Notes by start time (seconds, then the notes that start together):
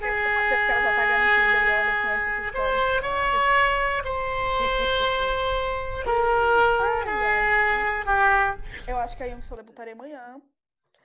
0.00 G#4
2.54 C5
3.02 C#5
4.04 C5
6.05 A#4
7.05 G#4
8.05 G4